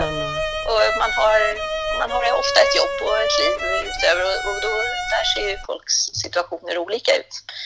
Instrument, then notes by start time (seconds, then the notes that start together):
violin
0.00 D#5
0.78 E5
1.02 F#5
1.28 E5
1.56 D#5
2.08 C#5
3.06 D5
3.58 E5
3.85 F#5
3.98 G5
4.10 F#5